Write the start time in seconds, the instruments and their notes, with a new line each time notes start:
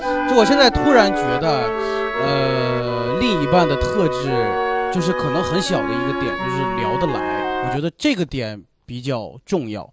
0.00 bassoon B3, clarinet D4, oboe B4, flute G5
0.35 bassoon C#4, clarinet E4
0.70 bassoon D4, clarinet F#4, oboe A4, flute F#5
1.06 clarinet G#4, oboe B4
1.40 bassoon A3, clarinet A4, oboe C#5, flute E5
1.75 clarinet G4
2.12 bassoon A#3, clarinet F#4
2.84 bassoon B3, oboe B4, flute D#5
4.24 bassoon A#3, oboe C#5, flute F#5
4.94 bassoon B3, oboe D#5, flute G#5
5.63 bassoon C#4, clarinet F4, oboe C#5
6.37 bassoon F#3, clarinet F#4, flute A#5
7.07 bassoon D#4, oboe C5, flute G#5
7.42 flute F#5